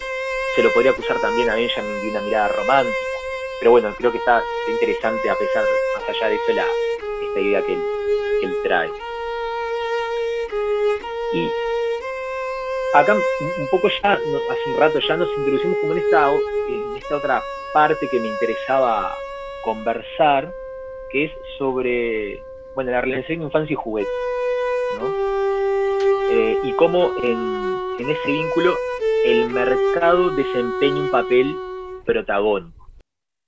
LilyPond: \new Staff \with { instrumentName = "violin" } { \time 4/4 \tempo 4 = 60 c''4 ais'8 c''2~ c''8 | ais'4 c''4 ais'4 gis'4~ | gis'4 ais'4. gis'8 ais'4 | c''2 ais'4 gis'4~ |
gis'4 cis''2. | c''1 | b'4 g'2 fis'4 | b'4 a'8 g'8 fis'2 | }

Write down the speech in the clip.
se lo podría acusar también a Benjamin de una mirada romántica, pero bueno, creo que está interesante, a pesar, más allá de eso, la, esta idea que que él trae. Y acá un poco ya, hace un rato ya nos introducimos como en esta, en esta otra parte que me interesaba conversar, que es sobre, bueno, la relación de infancia y juguete, ¿no? Eh, y cómo en, ese vínculo el mercado desempeña un papel protagónico,